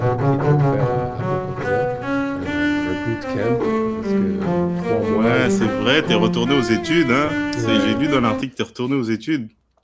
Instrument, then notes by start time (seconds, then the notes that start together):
double bass
0.00 B2
0.20 C#3
0.43 D3
0.60 C#3
0.81 B2
1.20 F#3
1.63 B3
2.01 C#4
2.45 D4
3.22 C4
3.40 A#3
3.63 A3
4.03 G3
4.45 F3
4.82 A#3
5.02 A3
5.21 A#3
5.42 G3
5.63 C4
6.06 F3
6.46 F4
6.83 E4
7.27 D4
7.63 C#4
8.04 D4
8.21 C4